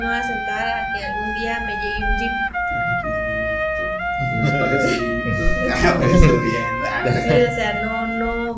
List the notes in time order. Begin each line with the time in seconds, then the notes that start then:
0.00 G5
1.01 G#5
2.00 G5
2.53 F5
3.03 D#5
3.99 F5
4.98 D#5
6.01 C5
6.99 F5